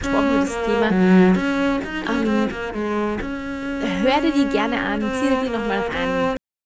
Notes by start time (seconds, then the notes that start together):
0.02 C#4
0.46 A#3
0.90 F#3
1.35 C#4
1.84 D#4
2.05 C#4
2.25 C4
2.50 A#3
2.73 G#3
3.20 C#4
5.01 C4
5.46 A#3
5.93 C4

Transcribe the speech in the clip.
gesprochen, über dieses Thema. Ähm, hör dir die gerne an, zieh dir die nochmal rein.